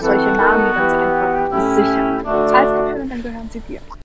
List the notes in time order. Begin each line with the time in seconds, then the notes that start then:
0.00 E3 C4 F#4 A4
0.37 D#3 B3
0.75 E3 G4
1.49 A2 C#4 E4
2.23 D3 A3 D4 F#4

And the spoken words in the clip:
solche Namen ganz einfach sichern. Zahlst dafür und dann gehören sie dir.